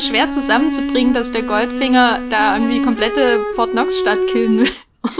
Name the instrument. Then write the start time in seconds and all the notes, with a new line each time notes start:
viola
0.00 C#4
1.18 B3
2.36 C#4
2.95 G#4
3.53 F#4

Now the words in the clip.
schwer zusammenzubringen, dass der Goldfinger da irgendwie komplette Fort Knox Stadt killen will